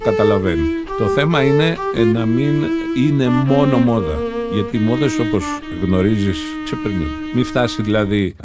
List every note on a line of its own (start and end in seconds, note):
0.00 0.43 A4
0.43 0.86 E4
0.87 1.30 G4
1.30 1.73 A4
1.76 1.95 G4
1.95 2.14 F4
2.14 3.22 E4
3.25 3.46 D4
3.46 3.85 C4
3.85 4.72 A#3
4.74 5.38 D#4
5.39 5.61 D4
5.62 8.19 D#4